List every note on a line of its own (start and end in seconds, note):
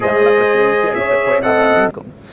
0.00 0.94 G#3
0.00 1.42 G#4
0.00 0.96 C5
0.00 0.94 D#5
0.94 1.42 C#4
0.94 1.43 C#5
0.94 1.41 E5
1.42 1.90 C4
1.42 1.90 A4
1.42 1.90 D#5
1.42 1.89 F#5